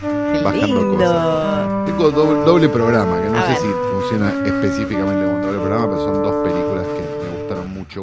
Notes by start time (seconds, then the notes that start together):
0.01 D4
0.68 B3
1.41 G3
2.10 D3
2.77 A3
3.50 B3
4.18 C#4
4.91 D4
5.54 D3